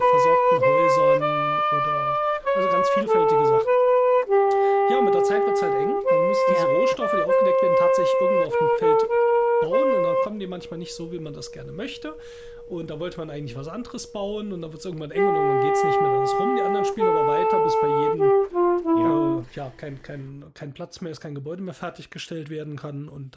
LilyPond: \new Staff \with { instrumentName = "saxophone" } { \time 4/4 \tempo 4 = 99 b'4 c''4 d''2 | cis''4 a'4 b'4 g'4~ | g'2 c''4. d''8 | c''2 ais'8 a'8 ais'4 |
c''4 ais'2.~ | ais'1~ | ais'4 g'2. | a'2 g'8 f'8 e'4 | }